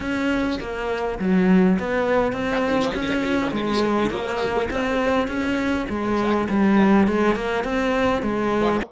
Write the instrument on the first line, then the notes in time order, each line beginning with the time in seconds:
cello
0.00 C#4
0.60 A#3
1.19 F#3
1.79 B3
2.32 C4
2.94 C#4
3.51 G#3
4.10 A#3
4.70 C4
5.27 C#4
5.89 G#3
6.49 G3
7.07 G#3
7.35 A#3
7.64 C4
8.22 G#3